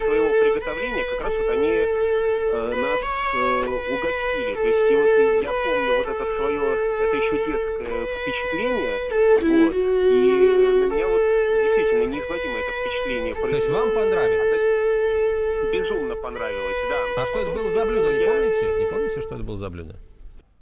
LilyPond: \new Staff \with { instrumentName = "viola" } { \time 4/4 \tempo 4 = 99 a'4 b'4 a'2~ | a'8 b'8 cis''4 b'4. a'8~ | a'4 b'4 a'2~ | a'4 b'2 a'8 e'8 |
fis'2 a'2 | b'2 a'2~ | a'2. b'4~ | b'4 a'2. | }